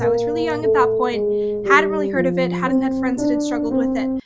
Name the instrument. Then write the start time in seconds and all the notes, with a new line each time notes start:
tuba
0.00 A#3
0.61 A3
1.13 G#3
1.64 G3
2.14 F3
2.65 C4
3.18 D4
3.70 C4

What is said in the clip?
I was really young at that point, hadn't really heard of it, hadn't had friends that had struggled with it.